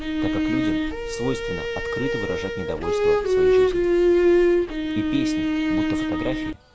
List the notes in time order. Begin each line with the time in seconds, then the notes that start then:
0.00 D#4
0.91 A#4
2.82 G#4
3.25 F#4
3.72 F4
4.70 D#4